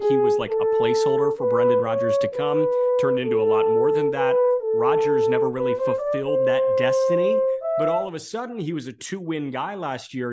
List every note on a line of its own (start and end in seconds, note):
0.00 0.45 G#4
0.47 1.38 A4
1.38 1.84 B4
1.84 2.30 C#5
2.33 3.22 B4
3.22 4.15 A4
4.15 4.60 B4
4.60 5.52 A4
5.56 5.78 B4
5.78 5.98 C5
5.98 6.21 D5
6.24 7.61 C5
7.61 8.07 E5